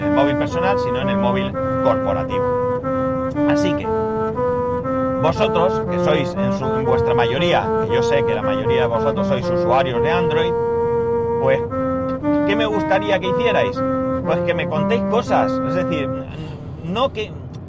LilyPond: \new Staff \with { instrumentName = "bassoon" } { \time 4/4 \tempo 4 = 118 d'4 b4 g4 c'4~ | c'8 b4 c'4 d'4 a8~ | a8 b4 c'4 a4 f8~ | f8 g8 a8 ais4 f8 a8 ais8~ |
ais8 c'8 ais8 a8 g8 f4 ais8~ | ais2. c'4 | d'4 dis'4 b4 c'4 | f4 g4 c'2 | }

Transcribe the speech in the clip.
el móvil personal, sino en el móvil corporativo. Así que, vosotros, que sois en, su, en vuestra mayoría, que yo sé que la mayoría de vosotros sois usuarios de Android, pues, ¿qué me gustaría que hicierais? Pues que me contéis cosas. Es decir, no que...